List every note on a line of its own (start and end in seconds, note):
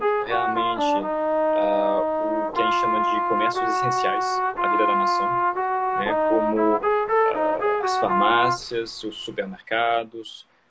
0.00 0.25 G#4
0.30 0.55 F#4
0.55 0.77 F4
0.77 1.01 D4
1.01 2.53 D#4
2.55 3.55 F4
3.55 4.55 F#4
4.56 5.55 F4
5.55 6.05 F#4
6.07 6.55 D#4
6.55 6.80 E4
6.82 7.07 G#4
7.08 7.33 A4
7.34 7.59 D#4
7.60 7.82 G#4
7.82 8.07 F#4
8.08 8.58 F4